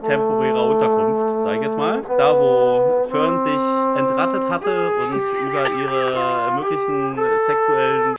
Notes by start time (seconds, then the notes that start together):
0.00 A3
2.07 B3
3.08 C4
4.60 G#4
5.11 G4
6.14 F4
6.61 G4
7.16 A4